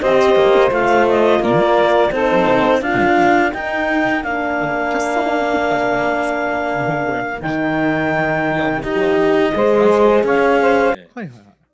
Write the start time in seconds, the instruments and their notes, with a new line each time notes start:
0.00 cello C4, horn G4, saxophone C5, clarinet D#5
0.35 cello A#3
0.70 cello A3, horn F4, clarinet F5
1.08 clarinet D#5
1.39 cello A#3, saxophone A#4, clarinet D5
2.11 cello C4, horn D#4, saxophone A4, clarinet C5
2.79 cello D4, horn F4, saxophone A#4, clarinet F5
3.51 horn D#4, cello D#4, clarinet G5
4.23 cello A#3, horn D4, clarinet F5
7.40 cello D#3, horn D#4, clarinet G5
8.81 cello D#4, horn G4, clarinet D#5
9.52 cello G#3, horn G#4, saxophone C5
10.23 cello C#4, saxophone C#5, clarinet F5
10.61 saxophone C5